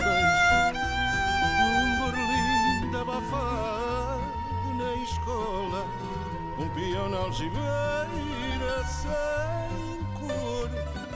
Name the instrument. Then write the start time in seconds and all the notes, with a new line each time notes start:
violin
0.00 F5
0.73 G5
2.13 A5
2.84 A#5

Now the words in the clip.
deixo. Um berlim abafado na escola Um peão na algibeira sem cor